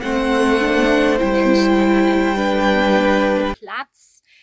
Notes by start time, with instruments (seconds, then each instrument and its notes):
0.00 cello A3, viola C4, violin C5 F#5
0.60 viola D4
1.18 cello G3, viola E4, violin G5
2.36 viola D4, violin B4